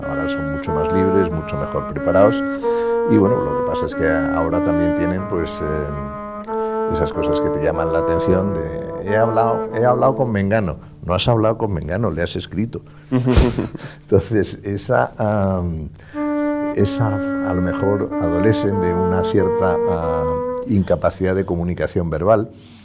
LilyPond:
\new Staff \with { instrumentName = "bassoon" } { \time 4/4 \tempo 4 = 93 cis'4 a4 gis4 cis'4 | ais4 b4 cis'4 d'4 | gis2 a4 d4 | e2 a4 a,4 |
d1~ | d1~ | d4 d'4 cis'2 | d'4 a4 ais4 b4 | }